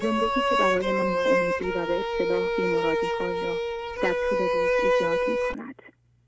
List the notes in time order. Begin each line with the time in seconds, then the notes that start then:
0.00 C#5
0.81 C5
1.62 A#4
3.95 B4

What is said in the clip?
زندگی که برای ما ناامیدی و به اصطلاح بیمرادی هایی را در طول روز ایجاد می کند.